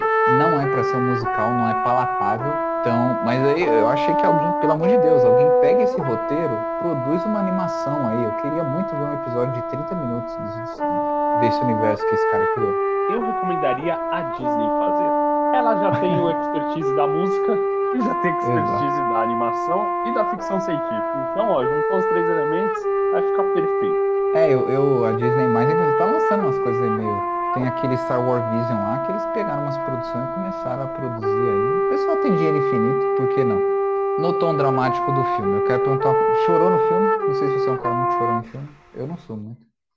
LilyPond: \new Staff \with { instrumentName = "trombone" } { \time 4/4 \tempo 4 = 50 a'8 g'8 fis'4 e'4 d'4 | b4 e'2.~ | e'4 d'4 a'8 g'8 fis'8 e'8 | d'2 g'4 f'4~ |
f'4 e'4 a'4 g'4~ | g'4 a'4 g'8 f'8 e'4~ | e'2 g'2~ | g'4 f'8 g'8 a'4 g'8 f'8 | }